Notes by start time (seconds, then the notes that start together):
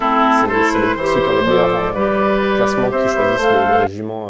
0.00 A3 C4 E4 A4
0.48 E4 A4 C5
0.73 B4
0.96 E3 G4 C5
1.44 F3 A4 D5
1.94 G3 G4 B4
2.91 C4 C5 E5
3.14 B3
3.36 A3 A4 F5